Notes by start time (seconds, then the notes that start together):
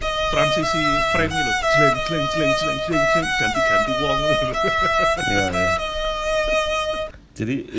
0.01 D#5
0.62 E5
1.30 F#5
1.62 E5
1.94 D#5
2.92 E5
3.22 F#5
3.54 E5
3.86 D#5
4.53 E5
5.17 F#5
5.53 E5
5.78 D#5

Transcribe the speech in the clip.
Transisi frame loh, jeleng jeleng jeleng jeleng jeleng jeleng ganti-ganti wong. iya iya. Jadi